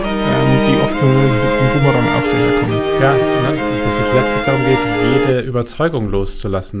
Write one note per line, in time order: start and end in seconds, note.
0.00 0.88 G3
0.00 1.81 D#4
0.00 0.91 A#4
0.00 0.92 D#5
0.92 1.78 G#3
0.92 1.80 C5
0.92 2.68 F5
1.78 2.66 A#3
1.78 2.69 D4
1.78 2.24 A#4
2.24 2.66 G#4
2.66 3.58 D#3
2.66 4.45 D#4
2.66 3.54 G4
2.66 3.55 D#5
3.55 4.43 G#3
3.55 4.44 C5
3.55 5.32 F5
4.43 5.31 A#3
4.43 5.32 D4
4.43 4.88 A#4
4.93 5.32 G#4